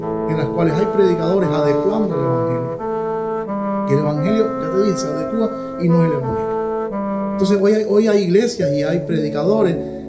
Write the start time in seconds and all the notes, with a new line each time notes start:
0.00 A2
0.67 A3
1.39 D3
2.08 E3
2.77 A3
3.45 G3
4.14 C4
5.87 B3
6.21 A3
6.90 G3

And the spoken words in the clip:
en las cuales hay predicadores adecuando el Evangelio. Y el Evangelio, ya te dije, se adecua y no es el Evangelio. Entonces hoy hoy hay iglesias y hay predicadores